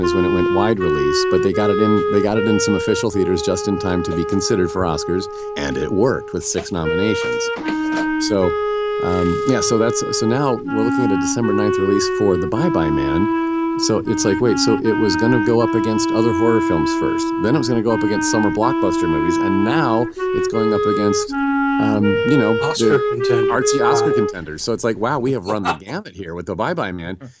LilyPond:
\new Staff \with { instrumentName = "clarinet" } { \time 4/4 \tempo 4 = 79 f'4 fis'4 gis'4 ais'4 | gis'1~ | gis'4 ais'4 dis'4 gis'4~ | gis'2 cis'4 fis'4~ |
fis'8 e'2 dis'8 cis'8 dis'8~ | dis'8 e'2. dis'8~ | dis'8 e'2 fis'8 gis'4 | cis'4 ais'4 gis'8 g'8 gis'4 | }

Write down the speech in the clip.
is when it went wide release. But they got it in they got it in some official theaters just in time to be considered for Oscars, and it worked with six nominations. So. Um, yeah, so that's so now we're looking at a December 9th release for The Bye Bye Man. So it's like, wait, so it was going to go up against other horror films first. Then it was going to go up against summer blockbuster movies. And now it's going up against um, you know, Oscar contenders. artsy Oscar Wow. contenders. So it's like, wow, we have run the gamut here with the Bye Bye Man.